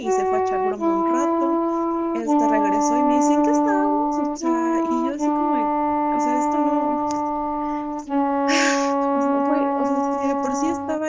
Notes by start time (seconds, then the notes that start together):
0.00 F#4
0.75 E4
2.22 D4
4.38 E4
5.14 D4
8.04 C#4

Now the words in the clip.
y se fue a echar broma un rato este, regresó y me dice, ¿en qué estábamos? O sea, y yo así como, o sea, esto no, o sea, fue, o sea, si de por sí estaba